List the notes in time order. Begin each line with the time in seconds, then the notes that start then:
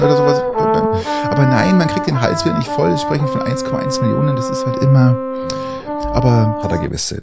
0.00 B3
0.53 A3
1.04 D4
2.14 E4
2.65 D4
3.20 C4
5.84 D4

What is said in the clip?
oder sowas. Aber nein, man kriegt den Hals wieder nicht voll. Sprechen von 1,1 Millionen, das ist halt immer, aber hat er gewisse.